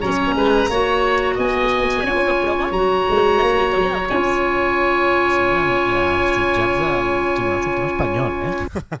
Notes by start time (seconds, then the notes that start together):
0.00 F#3 C#4 C#5 A#5
0.35 G#3 B4
0.69 A#3 F#4 C#5
1.35 B3 D#5 G#5
2.04 C#4 F4 C#5
2.71 F#3 F#4 A#5
3.10 G#3
3.42 A#3
3.75 F#3
4.09 C#4 F4 G#5